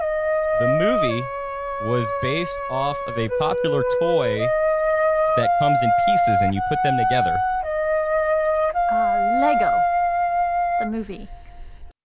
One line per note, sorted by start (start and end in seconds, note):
0.00 1.09 D#5
1.09 3.27 C#5
3.28 4.37 B4
4.37 5.42 D#5
5.42 6.51 F5
6.54 7.63 F#5
7.63 8.72 D#5
8.73 10.91 F5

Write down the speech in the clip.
The movie was based off of a popular toy that comes in pieces and you put them together. Uh, Lego, the movie.